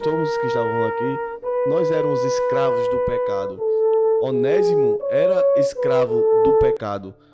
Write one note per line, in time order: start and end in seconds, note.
0.00 1.41 A#4
1.43 3.57 B4
3.57 4.27 A4
4.27 4.98 G#4
5.00 5.71 C#5
5.75 6.07 B4
6.07 6.77 A4